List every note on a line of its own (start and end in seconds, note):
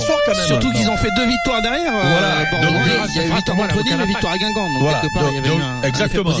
0.00 0.29 D5
0.29 0.60 D#5
0.61 1.84 F5
1.84 3.07 G5
3.07 6.17 A5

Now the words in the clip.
soir quand même. Surtout qu'ils ont fait deux victoires derrière. euh, Voilà. Il y a, eu victoire contre Nîmes et victoire à Guingamp. Donc Voilà. quelque part, il y avait Donc, eu un, un effet exactement.